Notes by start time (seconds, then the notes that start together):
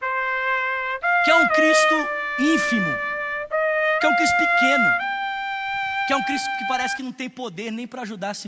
0.01 C5
1.02 F5
1.49 D#5
1.97 D5
3.50 D#5
4.00 F5
4.99 G5